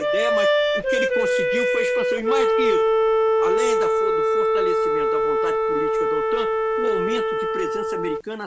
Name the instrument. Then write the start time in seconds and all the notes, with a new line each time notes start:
clarinet
0.00 D5
0.83 C5
1.10 B4
2.23 A4